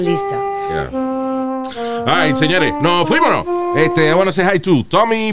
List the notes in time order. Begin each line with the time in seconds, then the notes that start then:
0.00 G4
0.88 C4
1.72 A#3
2.13 C4
2.54 D4
2.99 D#4
3.41 F4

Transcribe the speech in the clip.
lista. Yeah. All right, señores, nos fuimos. Este, I want to say hi to Tommy